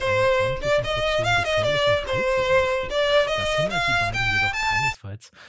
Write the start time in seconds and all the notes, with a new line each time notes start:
0.00 C5
0.61 D5
0.84 D#5
1.23 F5
1.44 D#5
1.63 D5
2.06 C5
2.90 D5
3.27 D#5
3.70 F5
4.13 G5
4.53 A5